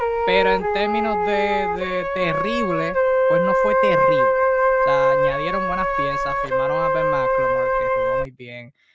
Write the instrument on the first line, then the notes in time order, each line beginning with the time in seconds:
flute
0.00 A#4
0.60 G#4
1.80 C#5
2.94 C5
5.29 C#5
6.49 C5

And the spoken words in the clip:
pero en términos de, de terrible, pues no fue terrible. Sea, añadieron buenas piezas, firmaron a Ben McLemore, que jugó muy bien